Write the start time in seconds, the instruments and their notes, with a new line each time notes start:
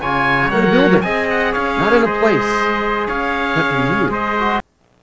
0.00 cello C#3, trombone F4, trumpet C#5, oboe G#5
0.50 cello F#3, trombone A#4, oboe F#5
1.00 cello C4, trombone G#4, trumpet D#5, oboe G#5
1.30 oboe F#5
1.52 cello C#4, trumpet C#5, oboe F5
2.04 cello G#3, trumpet C5, oboe D#5
3.07 cello C#4, trumpet C#5, oboe F5
4.09 cello G#3, trumpet C5, oboe D#5
4.38 trombone F#4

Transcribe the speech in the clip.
not in a building, not in a place, but in you.